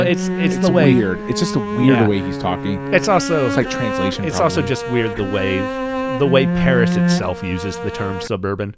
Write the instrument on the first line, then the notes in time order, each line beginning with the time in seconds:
cello
0.00 F#3
1.03 G#3
2.06 C#3
3.09 C#4
3.64 C4
4.13 A#3
5.19 C4
6.24 F3
7.23 A#3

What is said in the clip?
it's it's, the way weird. It's just a weird Yeah. way he's talking. it's also It's like translation. it's also just weird the way the way Paris itself uses the term suburban